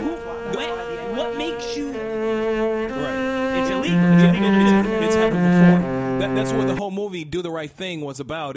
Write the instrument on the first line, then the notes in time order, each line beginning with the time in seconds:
cello
0.00 A#3
1.93 A3
2.89 C4
3.86 F3
4.35 G3
4.84 A3
5.32 F3
5.80 C3